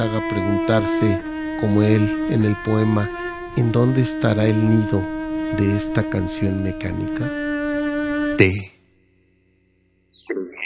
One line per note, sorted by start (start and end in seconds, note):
0.00 1.20 E4
1.21 2.41 D#4
2.42 3.61 F4
3.61 7.20 D#4
7.20 8.40 D4